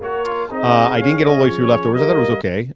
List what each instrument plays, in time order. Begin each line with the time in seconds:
0.00 tuba A#3, trombone F#4, horn A#4, trumpet C#5
0.25 trombone F4
0.49 tuba C4, trombone D#4, horn G#4, trumpet D#5
0.96 trombone C#4, tuba C#4, trumpet F5
1.23 trumpet D#5
1.45 tuba F3, trumpet C#5
1.94 tuba G3, trombone A#3, horn A#4, trumpet D#5